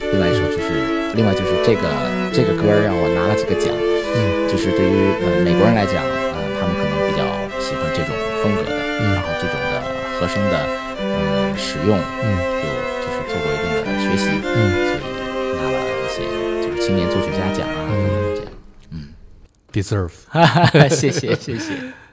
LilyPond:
<<
  \new Staff \with { instrumentName = "violin" } { \time 4/4 \tempo 4 = 104 d''4 e''4 d''4 e''4~ | e''8 d''8 c''4 d''2 | c''8 b'8 c''8 d''8 e''4 d''4~ | d''4 e''2 f''4 |
g''4 e''2 d''4 | e''2. f''4 | g''4 f''4 dis''2~ | dis''4 d''4 dis''4 c''4 | }
  \new Staff \with { instrumentName = "violin" } { \time 4/4 a'2 b'2 | a'8 gis'8 a'4 gis'8 a'8 b'4 | a'4. b'8 c''4 b'4~ | b'4 c''4 cis''4 d''4~ |
d''4 c''2 b'4 | c''1 | b'4 c''8 b'8 c''2~ | c''4 ais'2~ ais'8 gis'8 | }
  \new Staff \with { instrumentName = "viola" } { \time 4/4 fis'4 e'4 fis'4 b4 | e'2 f'4 e'4~ | e'4 f'4 g'2~ | g'2 a'2 |
g'1~ | g'2. a'4 | d'8 dis'8 f'4 g'2 | f'2 dis'2 | }
  \new Staff \with { instrumentName = "cello" } { \time 4/4 d'4 cis'4 b8 a8 gis8 fis8 | e4 a2 gis4 | a4 f4 c'4 g4~ | g4 c'4 a4 d'4 |
b4 c'2 g4 | c'2 b4 a4 | g4 d'4 c'4. ais8 | a4 ais8 gis8 g8 dis8 gis4 | }
>>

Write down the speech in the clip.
另外一首就是，另外就是这个这个歌让我拿了几个奖，嗯，就是对于呃美国人来讲，呃，他们可能比较喜欢这种风格的，嗯，然后这种的和声的，呃，使用，嗯，有就是做过一定的学习，嗯，所以拿了一些就是青年作曲家奖啊等等的这样，嗯，deserve，谢谢 谢谢。